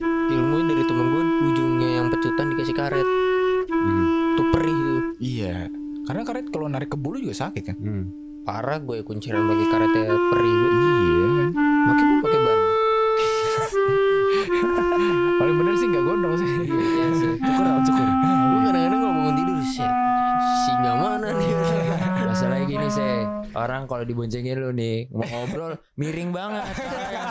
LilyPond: \new Staff \with { instrumentName = "clarinet" } { \time 4/4 \tempo 4 = 82 e'1 | fis'4 e'2 d'4~ | d'1~ | d'8. e'4 f'2 d'16~ |
d'8. a'2 g'4 f'16~ | f'2~ f'8. e'4 c'16~ | c'2. b4~ | b4 e4 fis4 gis4 | }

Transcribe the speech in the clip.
ilmu dari temen gue Ujungnya yang pecutan dikasih karet Hmm. tuh perih tuh. Iya. Karena karet kalau narik ke bulu juga sakit kan? Hmm. Parah gue kunciran pakai karetnya perih banget. Iya kan. Makanya gue pakai bando. Paling bener sih nggak gondrong sih. Iya sih. Cukur apa cukur? Gue kadang-kadang kalau bangun tidur set singa mana nih? Masalahnya gini sih. Orang kalau diboncengin lu nih mau ngobrol miring banget.